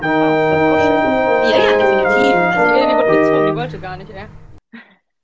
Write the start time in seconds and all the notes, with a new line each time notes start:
0.00 D#3 D#4 A#4 G5
0.52 D#4
0.77 D4
1.04 C4 C5
1.27 A#3
1.55 G#3 G#5
1.79 G3 G5
2.03 G#3 F5
2.31 F3
2.54 A#3 D4 A#4
2.80 D#5
3.06 D#3 G4